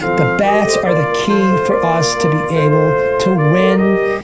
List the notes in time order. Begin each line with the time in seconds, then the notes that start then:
0.00 F3 C4 A4 F5
0.42 G3 G4 A#4 D#5
0.63 A3 C5
0.84 A#3 F4 D5
1.07 A#4
1.26 F3 A4 C5
1.46 A3 C5
1.68 A#3 D5
1.90 A#4
2.53 A3 C5
3.35 A#3 A#4 D5
3.57 A3
3.77 G3 G4 D#5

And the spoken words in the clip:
the bats are the key for us to be able to win